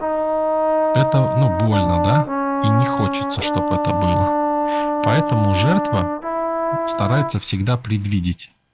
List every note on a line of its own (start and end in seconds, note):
0.00 1.70 D#4
1.70 2.26 D4
2.26 3.39 C#4
3.40 6.21 D4
6.21 7.35 E4